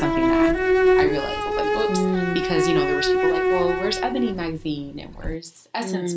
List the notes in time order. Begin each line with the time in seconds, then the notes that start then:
0.00 E4
0.54 F#4
1.06 G#4
2.14 F#4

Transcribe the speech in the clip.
something that I realized I was like, oops, Mm. because you know there was people like, well, where's Ebony magazine and where's Essence Mm.